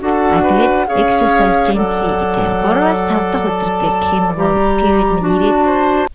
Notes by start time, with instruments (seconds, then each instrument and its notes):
0.00 bassoon D4, clarinet F#4, oboe A4, flute F#5
0.42 oboe B4
0.86 bassoon C#4, clarinet G#4, oboe C#5, flute F5
1.73 bassoon F#3, clarinet A4, oboe D5, flute F#5
3.46 flute A5
4.36 bassoon G3, clarinet G4, flute A#5
5.20 bassoon D4, clarinet F#4
5.27 flute A5
5.65 oboe C5